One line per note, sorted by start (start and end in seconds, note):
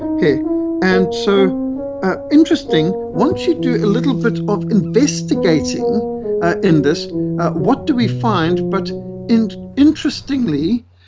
0.00 0.44 D#4
0.44 0.88 E4
0.90 1.35 A#3
1.35 1.75 C4
1.75 2.64 C#4
2.67 3.12 A#3
3.13 3.56 B3
3.56 5.33 E3
5.33 5.78 B3
5.78 6.22 A#3
6.22 6.66 G#3
6.67 7.11 F#3
7.11 7.55 E3
7.57 8.00 F#3
8.00 8.44 B2
8.47 8.86 F3
8.86 9.75 F#3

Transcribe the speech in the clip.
hair. And so, uh, interesting. Once you do a little bit of investigating uh, in this, uh, what do we find? But in, interestingly,